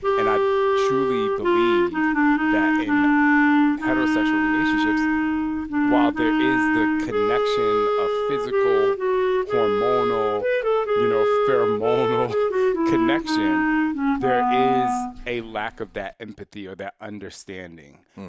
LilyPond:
\new Staff \with { instrumentName = "clarinet" } { \time 4/4 \tempo 4 = 127 g'2. f'4 | dis'8 d'8 dis'4 d'2 | dis'1 | d'4 dis'2 gis'4~ |
gis'2 g'4 fis'4 | gis'2 b'8 a'8 gis'4~ | gis'4 a'4 gis'8 fis'8 e'4 | dis'4. cis'8 b2 | }